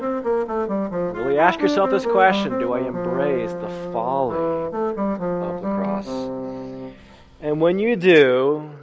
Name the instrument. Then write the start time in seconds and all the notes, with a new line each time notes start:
bassoon
0.00 C4
0.23 A#3
0.47 A3
0.67 G3
0.90 F3
1.13 F4
1.36 E4
1.59 D4
1.82 C4
2.03 A#3
2.27 G3
2.48 C4
2.70 C3
2.92 F3
4.27 E3
4.71 A3
4.96 G3
5.18 F3
5.61 G3
6.03 C3